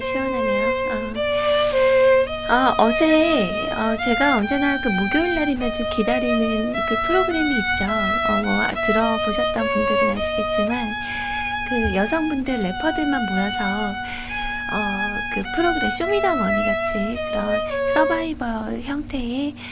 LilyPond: \new Staff \with { instrumentName = "violin" } { \time 4/4 \tempo 4 = 105 c''2 d''4 c''4 | dis''2. f''8. g''16~ | g''4.~ g''16 dis''2 e''16~ | e''8. fis''4 e''4 fis''8 e''8 dis''16~ |
dis''8. cis''4 dis''4 gis''4~ gis''16~ | gis''4.~ gis''16 fis''2~ fis''16~ | fis''4 gis''2 fis''4 | e''2 dis''4 cis''4 | }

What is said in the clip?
시원하네요. 어, 제 어, 제가 언제나 그 목요일 날이면 좀 기다리는 그 프로그램이 있죠. 어, 뭐 아, 들어보셨던 분들은 아시겠지만 그 여성분들 래퍼들만 모여서 어, 그 프로그램 쇼미더머니 같이 그런 서바이벌 형태의